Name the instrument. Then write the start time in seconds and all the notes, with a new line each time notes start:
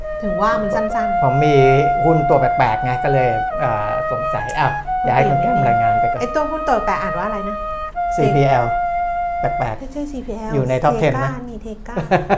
flute
0.00 D#5
0.88 F5
2.64 F#5
3.50 D#5
4.37 G#5
4.84 F#5
5.29 F5
6.15 D#5
7.94 F5